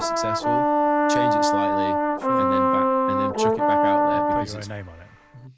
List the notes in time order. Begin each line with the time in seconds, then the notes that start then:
0.00 E4
0.42 D4
2.22 C4
3.35 A3
3.57 D4